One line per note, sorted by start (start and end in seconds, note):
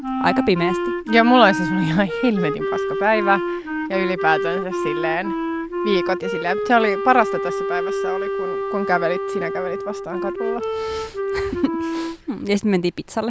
0.00 0.51 C4
0.51 1.03 F4
1.04 2.06 D#4
2.06 2.32 A#4
2.33 2.57 G#4
2.57 3.09 G4
3.11 3.62 F4
3.62 3.88 D#4
3.89 4.14 F4
4.14 4.66 G4
4.67 5.19 F4
5.19 5.68 E4
5.68 6.20 F4
6.20 6.45 A#4
6.45 6.71 G#4
6.74 10.09 G4
10.09 10.35 F4
10.35 10.57 G4
10.57 11.09 A4
11.13 11.52 G4
11.52 11.63 F4
11.63 12.14 E4